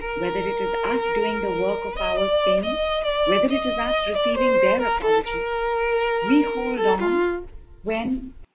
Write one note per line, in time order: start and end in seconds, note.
0.00 1.96 A#4
1.96 2.17 D#5
2.17 2.60 D5
2.62 3.04 D#5
3.04 3.47 D5
3.50 4.15 D#5
4.15 4.35 D5
4.35 4.78 C5
4.78 5.00 A#4
5.02 5.24 A4
5.24 6.76 A#4
6.76 6.98 A4
7.00 7.43 F4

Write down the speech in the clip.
whether it is us doing the work of our pain, whether it is us receiving their apology, we hold on when